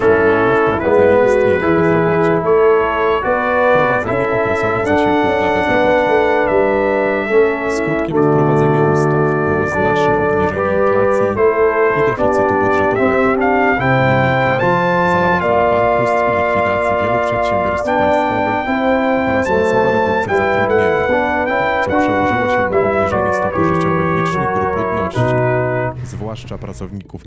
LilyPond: <<
  \new Staff \with { instrumentName = "trumpet" } { \time 4/4 \tempo 4 = 74 a'4 b'2 cis''4 | d''4 e''4 fis''2 | e''2 d''2~ | d''2 c''4 d''4 |
e''8 f''8 g''4 a''4 f''4~ | f''2 g''2 | a''4 g''8 fis''4 g''8 fis''4 | e''8 d''8 cis''2 b'4 | }
  \new Staff \with { instrumentName = "horn" } { \time 4/4 e'4. fis'8 gis'4 a'4 | b'4 a'2 b'4~ | b'4 a'8 e'8 fis'2 | a'4 b'4 a'4 g'4~ |
g'4 c''2 d''4~ | d''2. c''4~ | c''4 b'2.~ | b'2 ais'4 fis'4 | }
  \new Staff \with { instrumentName = "trombone" } { \time 4/4 cis'4 b4 e'2 | fis'4 e'4 d'2~ | d'4 cis'4 a2 | d'4 g'4 e'4 d'4 |
c'8 d'8 e'4 f'2~ | f'2 d'4 e'4 | a4 e'4 d'8 e'8 fis'4 | e'8 fis'8 g'4 fis'8 e'8 dis'4 | }
  \new Staff \with { instrumentName = "tuba" } { \time 4/4 a4 gis4 e4 a4 | b4 cis'4 d'8 cis'8 b8 a8 | g4 a4 d2 | fis4 g4 a4 b4 |
c'4 c4 f4 ais4~ | ais2 b4 c'4 | fis4 g8 a8 b8 cis'8 d'8 b8 | g8 fis8 e4 fis4 b,4 | }
>>